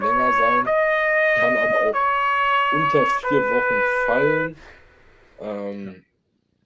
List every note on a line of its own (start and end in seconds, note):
0.00 0.65 C#5
0.65 1.93 D#5
1.93 3.22 C#5
3.23 4.52 B4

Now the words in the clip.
länger sein, kann aber auch unter vier Wochen fallen. Ähm,